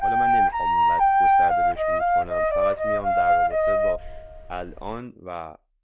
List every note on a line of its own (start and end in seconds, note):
0.00 0.50 G5
0.52 0.99 A#5
0.99 1.49 G5
1.49 1.74 F5
1.75 1.99 D#5
1.99 2.24 F5
2.28 2.50 D#5
2.50 2.75 D5
2.76 3.01 D#5
3.02 3.50 F5
3.50 4.00 D#5